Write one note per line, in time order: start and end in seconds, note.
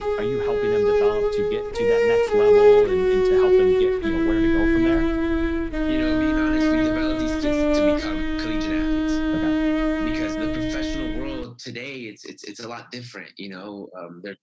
0.00 1.72 G#4
1.74 2.28 A#4
2.28 2.85 G#4
2.86 4.01 F#4
4.01 5.71 E4
5.71 7.42 D#4
7.42 7.98 D4
7.98 11.41 D#4